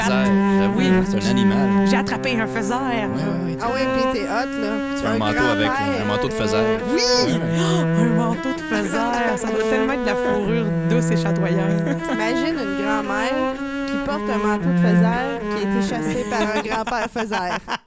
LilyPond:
\new Staff \with { instrumentName = "cello" } { \time 4/4 \tempo 4 = 115 g4. fis8 g2 | c2. c'4 | cis'2 d'4 cis'8 b8 | a4 b4 e2 |
e'8 dis'8 cis'8 b8 a4 b4 | e2. e'4 | cis'4 c'4 cis'4 gis4 | f4 ais8 gis8 g8 dis8 gis4 | }